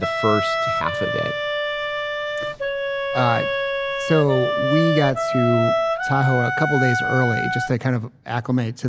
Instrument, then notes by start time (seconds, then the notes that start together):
clarinet
0.01 E5
0.84 D5
2.59 C#5
4.26 D5
5.14 E5
5.97 F#5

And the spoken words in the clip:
the first half of it. Uh, so we got to Tahoe a couple days early just to kind of acclimate to